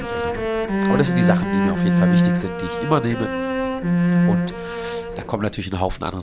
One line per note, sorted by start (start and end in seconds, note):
0.00 0.34 A#3
0.35 0.68 A3
0.68 1.03 G3
1.06 1.40 F3
1.41 1.73 G3
1.73 2.41 F3
2.41 3.10 A#3
3.13 3.82 C4
3.82 4.50 F3
4.50 5.18 A#3